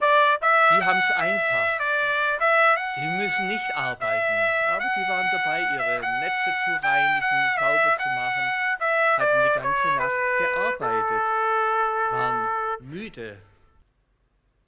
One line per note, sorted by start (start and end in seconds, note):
0.00 0.40 D5
0.41 0.80 E5
0.80 1.20 F#5
1.20 1.79 E5
1.79 2.39 D5
2.40 2.76 E5
2.76 3.96 F#5
4.00 4.79 E5
4.79 5.79 F#5
5.79 5.99 E5
6.02 6.82 F#5
6.82 7.21 G5
7.21 7.57 F#5
7.57 7.97 E5
7.99 8.79 F#5
8.79 9.19 E5
9.19 9.59 D5
9.62 9.99 C#5
9.99 10.79 B4
10.81 12.81 A4